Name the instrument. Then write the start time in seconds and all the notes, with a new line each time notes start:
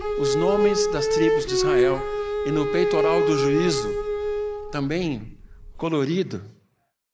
viola
0.00 G#4
0.96 A4
1.46 F#4
1.94 G#4